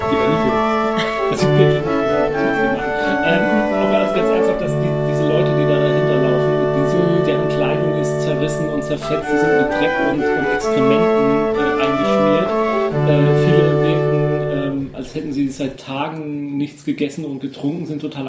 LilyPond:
<<
  \new Staff \with { instrumentName = "clarinet" } { \time 4/4 \tempo 4 = 130 e''2. d''4 | e''4 g''4 fis''2 | e''4. d''2~ d''8~ | d''1~ |
d''2.~ d''8 e''8 | fis''4 g''4 fis''4 e''4~ | e''4 fis''8 e''2~ e''8 | d''1 | }
  \new Staff \with { instrumentName = "viola" } { \time 4/4 cis''4 d''4 cis''4 a'4~ | a'2. b'4~ | b'4 a'4 fis'2~ | fis'1~ |
fis'2.~ fis'8 g'8 | a'4 b'4 a'8 b'8 cis''4~ | cis''4 d''2 cis''4 | a'1 | }
  \new Staff \with { instrumentName = "horn" } { \time 4/4 a'2~ a'8 g'8 fis'4 | e'8 d'8 e'8 cis'8 d'2~ | d'4 cis'4 a2~ | a1~ |
a1 | d'4. e'8 fis'8 gis'8 a'4~ | a'2 b'4 a'8 g'8 | fis'1 | }
  \new Staff \with { instrumentName = "double bass" } { \time 4/4 a2. d4 | cis'8 b8 cis'8 a8 d'8 cis'8 b8 a8 | g4 a4 d2~ | d1~ |
d1 | d'8 c'8 b8 cis'8 d'4 a4~ | a4 d'4 g4 a4 | d1 | }
>>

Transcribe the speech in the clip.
Geh da nicht hin. Das sieht wirklich nicht gesund aus, was die machen. Ähm, auch als ganz ernsthaft, dass die, diese Leute, die da dahinter laufen, mit diesen, deren Kleidung ist zerrissen und zerfetzt, die sind mit Dreck und, und Exkrementen äh, eingeschmiert. Äh, viele wirken, ähm, als hätten sie seit Tagen nichts gegessen und getrunken, sind total